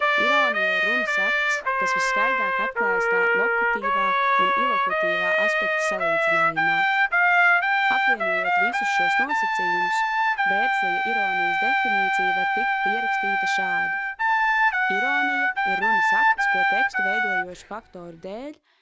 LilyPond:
\new Staff \with { instrumentName = "trumpet" } { \time 4/4 \tempo 4 = 110 d''4 dis''4 d''4 c''4~ | c''4 ais'2 cis''4~ | cis''4 dis''2 e''4 | g''4 f''4 g''4 e''8 f''8 |
g''4 a''2 g''4~ | g''1~ | g''2 a''4 fis''4~ | fis''8 g''8 a''4 g''4 fis''4 | }